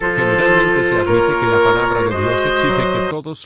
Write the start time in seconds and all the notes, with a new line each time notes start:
0.00 F3 F4 A4 C5
1.05 A#3 A#4 C#5
2.09 G#3 F#4 C5 D#5
2.67 F#3